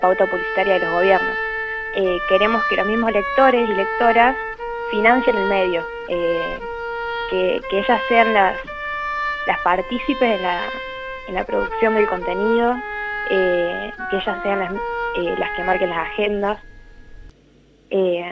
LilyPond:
\new Staff \with { instrumentName = "oboe" } { \time 4/4 \tempo 4 = 118 a'1 | d''2 cis''4 a'4~ | a'4 ais'2. | c''4 ais'2 c''4~ |
c''4 d''2 c''4~ | c''2~ c''8 ais'8 a'4 | ais'4 gis'2~ gis'8 fis'8 | f'4 ais'4 gis'2 | }